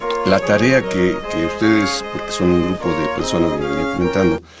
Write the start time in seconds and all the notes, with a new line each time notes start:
0.00 A#3 F4 A#4 C#5
0.23 C5
0.41 F3 G#4 C#5
0.79 F#3 A#4 D#5
1.22 G#3 G#4 C5
1.60 C#3 C#5 F5
1.97 G#3 C5 D#5
2.79 A#3 F4 A#4 C#5
3.17 C4 D#4 G#4 D#5
3.57 C#4 F5
4.00 A#3 A#4 G5